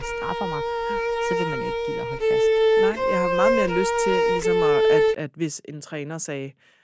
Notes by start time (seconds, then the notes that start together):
0.00 A#4
2.19 A4
2.95 C5
3.67 A#4
4.42 A4